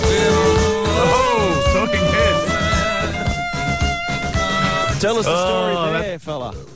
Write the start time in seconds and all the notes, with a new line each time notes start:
0.00 A4
0.92 B4
1.23 C#5
1.84 D5
2.46 E5
3.12 F5
4.34 E5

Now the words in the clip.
Oh, talking heads. Tell us the story Oh, there, fella.